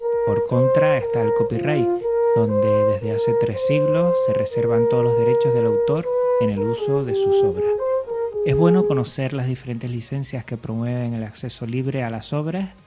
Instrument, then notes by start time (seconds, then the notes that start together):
horn
0.00 A#4
0.50 C5
1.00 A#4
1.53 F4
2.01 A#4
2.48 C5
3.01 A#4
3.52 C5
4.51 A#4
6.03 B4
6.56 A#4
6.78 G#4
7.06 G4
7.53 G#4
7.78 C5
8.07 A#4
8.31 G#4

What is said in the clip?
Por contra está el copyright, donde desde hace tres siglos se reservan todos los derechos del autor en el uso de sus obras. Es bueno conocer las diferentes licencias que promueven el acceso libre a las obras